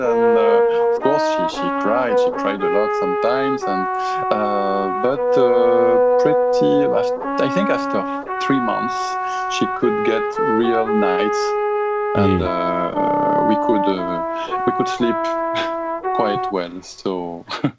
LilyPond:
\new Staff \with { instrumentName = "trombone" } { \time 4/4 \tempo 4 = 116 ais2 dis'4 cis'4 | b8 cis'8 gis'2 fis'4~ | fis'2 b2~ | b2 cis'2 |
fis'2. gis'4 | a'8 fis'8 gis'2. | e'4 d'2 e'4 | fis'4 e'2 fis'4 | }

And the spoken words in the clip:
And uh, of course she she cried. She cried a lot sometimes. And uh, but uh, pretty i think after three months she could get real nights. And Mm. uh, we could uh, we could sleep quite well so